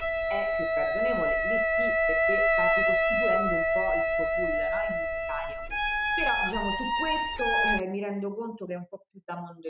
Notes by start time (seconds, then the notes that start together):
0.00 E5
5.70 G#5
6.53 A#5
7.38 G#5